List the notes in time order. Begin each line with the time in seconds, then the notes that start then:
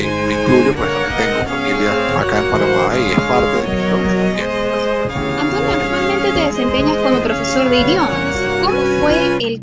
0.00 G#3 D#4 C5 G#5
0.74 A#3 A#4 C#5 F#5
1.09 D#5
1.30 C4
1.45 C#4 G#4 C#5 F5
1.84 C4
2.18 A#3 F#4 F#5
2.54 C5
2.88 G#3 G#4 C#5 F5
3.64 F#3 A#4 D#5
4.32 G#3 G#4 C5
5.08 C#3 C#5 F5
5.83 C#4
6.48 G#3 D#5
6.54 C5
7.26 C#4 C#5 F5
7.62 B3
7.97 A#3 C#4 F#5
8.35 F#4
8.67 C#4 B4 G#5
9.07 F4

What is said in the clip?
y me incluyo, pues también tengo familia acá en Panamá y es parte de mi historia también. Por supuesto. Antonio, actualmente te desempeñas como profesor de idiomas. ¿Cómo fue el